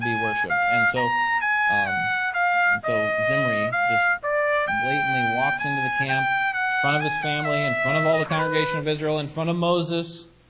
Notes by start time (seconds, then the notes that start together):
0.00 G#5
0.48 F5
0.95 A#5
1.40 G#5
1.86 F#5
2.33 F5
2.83 D#5
3.71 F5
4.22 D5
4.67 G5
5.58 G#5
6.08 G5
6.53 F#5
7.00 G#5
7.22 F#5
7.44 E5
8.13 D#5
8.29 C#5
8.38 B4